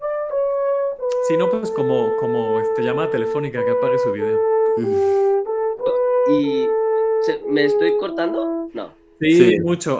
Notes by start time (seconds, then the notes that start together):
0.00 D5
0.30 C#5
0.98 B4
1.62 A4
3.54 B4
4.18 A4
4.82 G4
5.45 A4
5.79 B4
6.43 A4
7.41 G#4
8.06 E4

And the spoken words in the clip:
Si no, pues como, como este, llamada telefónica que apague su video. y se- me estoy cortando. No. Sí, Sí. mucho.